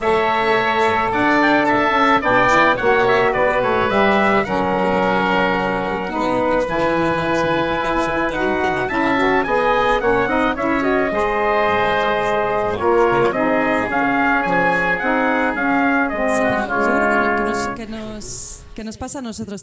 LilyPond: <<
  \new Staff \with { instrumentName = "trumpet" } { \time 4/4 \tempo 4 = 108 e''2 fis''8 g''8 a''4 | g''4 fis''8 e''8 d''8 cis''8 e''4 | fis''1 | gis''2. fis''4 |
a''4 gis''4 fis''4 e''8 dis''8~ | dis''2. cis''4 | dis''4 f''4 gis''4 fis''4 | f''4 dis''4 cis''2 | }
  \new Staff \with { instrumentName = "oboe" } { \time 4/4 cis''2 d''4 e''4 | d''4 cis''4 b'2 | ais'2. b'4~ | b'1 |
e''4 dis''4 cis''8 dis''8 cis''4 | c''2. ais'4 | gis'1~ | gis'4. fis'8 f'2 | }
  \new Staff \with { instrumentName = "saxophone" } { \time 4/4 a'1 | d'8 e'8 fis'2 g'4 | cis'2. dis'4 | e'2. fis'4 |
e'8 fis'8 gis'4 cis'8 dis'8 e'8 fis'8 | gis'2. f'4 | dis'4 cis'2 dis'4 | cis'4 c'4 gis2 | }
  \new Staff \with { instrumentName = "bassoon" } { \time 4/4 a2 d'4. cis'8 | b4 ais4 b8 a8 g4 | fis2. b4 | e2 e'4 dis'4 |
cis'4 b4 ais8 c'8 cis'4 | gis2. ais4 | c'4 cis'4 f4 c'4 | cis'4 gis4 cis2 | }
>>